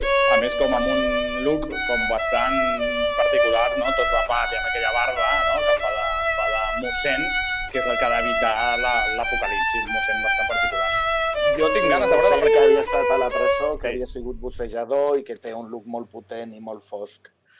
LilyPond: \new Staff \with { instrumentName = "violin" } { \time 4/4 \tempo 4 = 140 cis''4 d''2. | fis''4 e''4. d''4.~ | d''4 e''4 fis''2 | e''4 d''8 e''2~ e''8 |
fis''2 e''2 | fis''4. g''8 a''4 g''4~ | g''8 f''8 e''4. d''8 cis''4 | b'4 a'4 b'4 cis''4 | }